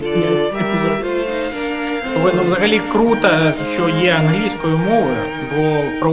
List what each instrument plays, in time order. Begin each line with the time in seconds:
0.00 cello D3, viola F4, violin A4 D5
0.49 cello G3, viola G4, violin A#4 E5
1.00 cello A3, viola F4, violin C5 F5
1.27 viola D#4
1.52 cello A#3, viola D4, violin A#4
2.01 cello A3, viola C4, violin C5
2.31 viola F4
2.53 cello A#3, viola D4, violin A#4
3.06 cello D#3, viola D#4, violin G5
3.56 cello G#3, violin C5 F5
4.06 cello A#3, viola D4, violin A#4
4.55 cello D#3, viola D#4, violin G5
5.59 cello D#4